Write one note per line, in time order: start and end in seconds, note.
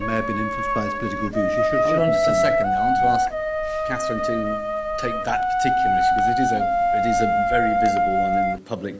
0.00 1.31 C#5
1.32 1.98 D#5
1.98 2.63 E5
2.63 3.29 F#5
3.30 5.26 D#5
5.26 6.58 F#5
6.58 8.56 F5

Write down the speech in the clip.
may have been influenced by his political views. He should. Hold on just a second. Now, I want to ask Catherine to take that particular issue because it is a it is a very visible one in the public